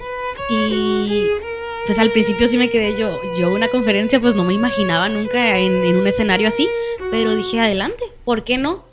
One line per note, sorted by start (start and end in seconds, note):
0.00 0.35 B4
0.36 0.71 C#5
0.71 1.06 F#4
1.08 1.41 G#4
1.41 2.81 A#4
2.81 4.21 B4
4.22 5.24 C#5
5.24 6.28 B4
6.28 6.98 A#4
6.99 7.69 F#4